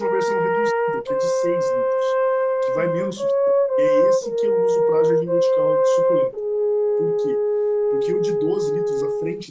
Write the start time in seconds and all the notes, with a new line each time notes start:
0.00 A#4
1.05 C5
3.16 C#5
3.68 C5
4.22 A#4
5.26 C5
6.33 G#4